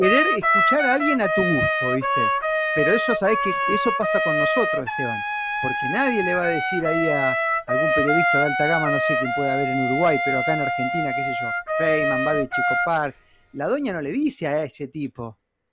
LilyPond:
\new Staff \with { instrumentName = "trumpet" } { \time 4/4 \tempo 4 = 149 dis''4 e''4 fis''8 e''8 dis''4~ | dis''4 cis''4 dis''2 | cis''2 dis''2 | gis''1 |
fis''4 e''2 dis''4 | f''4 fis''4 dis''4 f''4~ | f''1~ | f''4 dis''2 f''4 | }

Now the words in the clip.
querer escuchar a alguien a tu gusto, ¿viste? Pero eso, ¿sabés que Eso pasa con nosotros, Esteban. Porque nadie le va a decir ahí a algún periodista de alta gama, no sé quién puede haber en Uruguay, pero acá en Argentina, qué sé yo, Feynman, Babi Chicopar, la doña no le dice a ese tipo,